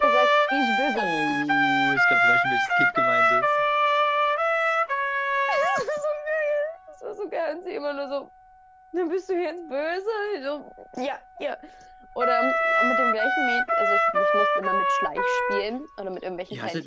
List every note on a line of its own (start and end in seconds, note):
0.00 0.48 D5
0.48 0.96 G5
0.96 1.45 G#5
1.48 1.96 G5
1.96 2.44 F5
2.44 2.69 G5
2.69 2.93 F5
2.94 3.41 E5
3.41 4.37 D5
4.37 4.85 E5
4.88 5.83 C#5
5.83 12.18 F#5
12.20 13.17 E5
13.18 13.67 F#5
13.68 14.14 E5
14.14 14.62 D5
14.63 15.12 C#5
15.16 15.65 B4